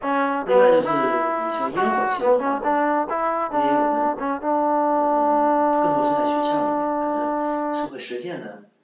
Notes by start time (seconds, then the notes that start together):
0.02 C#4
0.46 B3
0.84 E4
1.76 F#4
2.20 B3
2.39 C#4
2.63 D4
3.09 E4
3.51 D4
4.19 C#4
4.41 D4